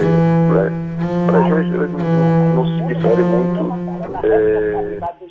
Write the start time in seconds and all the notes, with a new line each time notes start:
0.00 E3
1.02 F3
2.01 E3
3.03 F3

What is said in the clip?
É, Prejões eh, não, não se difere muito é,